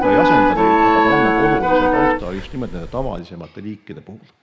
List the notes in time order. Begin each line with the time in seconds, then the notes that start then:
0.00 B3 D4 B4 G#5
0.53 A3 E4 C#5 A5
1.09 F#5
1.61 B3 D#4 B4
1.92 A4